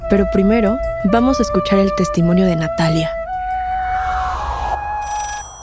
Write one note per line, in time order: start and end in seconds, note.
0.00 1.07 E5
1.07 2.16 D5
2.18 3.25 E5
3.25 4.34 F#5
4.37 5.41 G#5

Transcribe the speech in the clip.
Pero primero, vamos a escuchar el testimonio de Natalia.